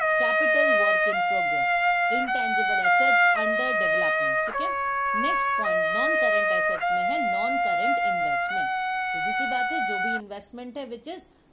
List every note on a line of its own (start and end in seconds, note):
0.00 1.12 D#5
1.12 2.25 F5
2.26 2.83 F#5
2.83 3.36 F5
3.36 4.49 D#5
4.53 5.63 C#5
5.63 6.77 D#5
6.80 8.49 F5
8.49 10.18 F#5